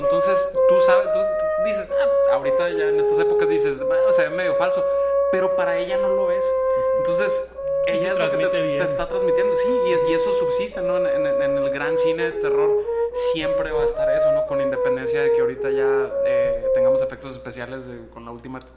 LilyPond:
\new Staff \with { instrumentName = "horn" } { \time 4/4 \tempo 4 = 112 cis''4 c''4 dis''4. cis''8~ | cis''8 c''8 gis'2 c''4 | cis''2. c''4~ | c''2 cis''2~ |
cis''4 b'2. | cis''2 b'8. ais'16 gis'4 | ais'8 b'8 cis''8 ais'8 dis''4 cis''8 b'8 | ais'4 gis'4 cis''4 c''4 | }